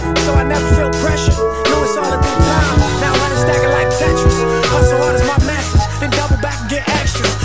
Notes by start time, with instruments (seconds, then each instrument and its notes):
0.00 tuba E3, trombone E4, horn G#4, trumpet B4
1.35 tuba A3, horn A4, trumpet C#5
1.66 tuba G#3
1.98 tuba F#3, horn C#4, trombone F#4, trumpet A4
2.34 tuba E3
2.65 tuba D3, trombone F#3, horn F#4, trumpet B4
2.99 tuba C#3, trumpet C#5
3.32 tuba B2, trombone B3, trumpet D5
3.97 tuba E3, horn G4, trumpet C#5
4.35 trombone A#3
4.66 tuba B2, trombone B3, horn F#4, trumpet B4